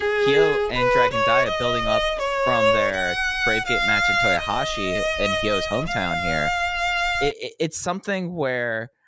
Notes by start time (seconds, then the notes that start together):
0.00 G#4
0.74 B4
1.11 C#5
1.46 D#5
2.18 C#5
2.93 F#5
3.65 F5
4.38 D#5
5.87 F5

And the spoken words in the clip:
Hyo and Dragon Dia building up from their Brave Gate match in Toyohashi in Hyo's hometown here. It, it, it's something where